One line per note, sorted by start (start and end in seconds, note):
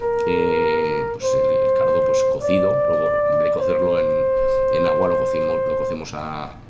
0.00 1.20 A#4
1.21 2.41 C5
2.41 3.59 D5
3.59 5.99 C5